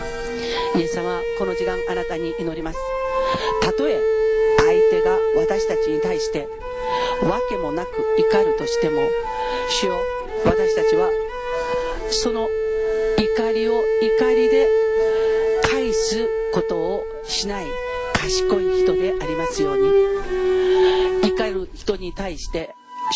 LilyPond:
\new Staff \with { instrumentName = "viola" } { \time 4/4 \tempo 4 = 89 ais'1 | c''4 a'2.~ | a'4.~ a'16 b'2 a'16~ | a'8. ais'4 b'4. a'8.~ |
a'8. b'4 a'2~ a'16~ | a'1~ | a'2 b'4 fis'4~ | fis'8 b'8 g'4 fis'2 | }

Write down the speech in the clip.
イエス様この時間あなたに祈ります。たとえ相手が私たちに対して訳もなく怒るとしても主よ私たちはその怒りを怒りで返すことをしない賢い人でありますように。怒る人に対して